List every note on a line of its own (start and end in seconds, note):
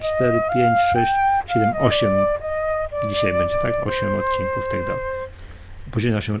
0.00 0.48 D#5
0.48 0.94 F5
0.94 1.43 G5
1.48 1.72 F5
1.72 1.90 D#5
1.90 2.38 D5
2.40 2.88 D#5
2.91 3.86 D5
3.86 5.31 C5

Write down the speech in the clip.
cztery, pięć, sześć, siedem, osiem, dzisiaj będzie, tak? Osiem odcinków i tak dalej. Poziom 8,